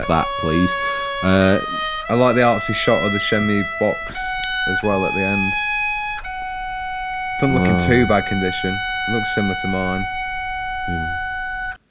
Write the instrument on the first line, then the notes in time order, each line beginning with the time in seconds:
oboe
0.01 C#5
1.39 D#5
2.04 E5
4.14 F#5
4.83 G#5
6.23 F#5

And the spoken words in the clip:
of that, please. Uh, I like the artsy shot of the Shenmue box as well at the end. Doesn't look in too bad condition. Looks similar to mine. um,